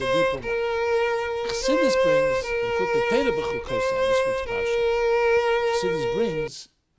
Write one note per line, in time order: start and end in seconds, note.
0.00 0.38 C5
0.42 1.61 A#4
1.61 2.42 C5
2.42 3.63 A#4
3.67 4.46 C5
4.46 6.48 A#4